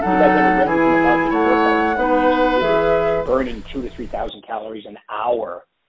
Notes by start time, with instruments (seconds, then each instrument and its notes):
0.00 bassoon F#3, clarinet D#4, oboe A4, flute F#5
0.64 bassoon E3, clarinet E4, oboe G#4, flute G#5
1.30 bassoon A3, oboe C#5, flute F#5
1.95 bassoon B3, clarinet D#4, oboe B4
2.60 bassoon E3, clarinet G#4, flute E5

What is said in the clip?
If you guys ever read anything about his workout and what he used to do, burning two to three thousand calories an hour,